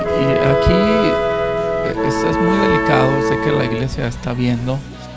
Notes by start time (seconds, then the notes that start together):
0.00 E3 G#4 B4 E5
1.90 A3 E4 A4 C#5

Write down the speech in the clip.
aquí eh, es, muy delicado. Sé que la iglesia está viendo,